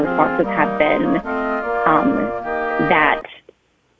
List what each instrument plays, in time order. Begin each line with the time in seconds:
0.00 bassoon F3, clarinet C4, oboe F4, flute G#4
0.41 bassoon G3, clarinet A#3, oboe D#4, flute A#4
0.82 clarinet G#3, bassoon G#3, flute C5
1.02 clarinet A#3, flute C#5
1.22 bassoon A3, clarinet C4, oboe F4, flute D#5
1.61 bassoon A#3, clarinet A#3, flute D5
2.03 bassoon A#2
2.42 bassoon D#3, oboe G4, flute D#5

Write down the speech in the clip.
responses have been um, that